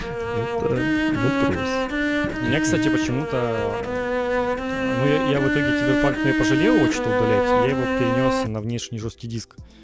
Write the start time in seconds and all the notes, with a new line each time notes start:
0.00 A#3
0.76 D#4
1.14 C#4
1.54 C4
1.90 D4
2.33 D#4
3.08 A#3
3.84 B3
4.58 C4
5.37 D4
6.14 D#4
6.93 B3
7.69 C4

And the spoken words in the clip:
Это вопрос. Меня, кстати, почему-то э, ну, я, я в итоге киберпанк, ну, я пожалел его что-то удалять, я его перенес на внешний жесткий диск